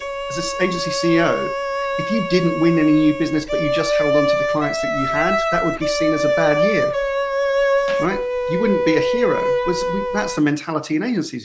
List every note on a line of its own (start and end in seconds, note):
0.00 3.44 C#5
3.48 4.61 D5
4.61 5.76 E5
5.80 6.92 D5
6.92 8.08 C#5
8.09 10.40 B4